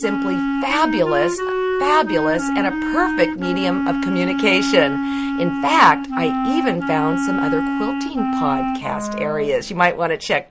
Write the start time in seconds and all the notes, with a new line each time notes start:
0.00 C#4
0.68 D#4
1.03 F4
1.36 F#4
2.04 D#4
2.37 C#4
2.68 D#4
3.39 C#4
6.09 C4
6.77 C#4
8.13 C4
8.80 G#3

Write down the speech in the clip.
simply fabulous fabulous and a perfect medium of communication. In fact, I even found some other quilting podcast areas. You might want to check